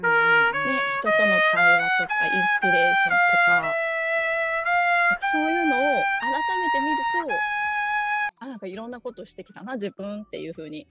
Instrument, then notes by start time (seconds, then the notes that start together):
trumpet
0.02 A#4
0.52 C#5
1.05 D#5
1.56 F5
1.79 F#5
2.08 G#5
2.61 G5
3.10 F5
3.62 E5
4.64 F5
5.21 G5
6.20 A#5
7.28 G#5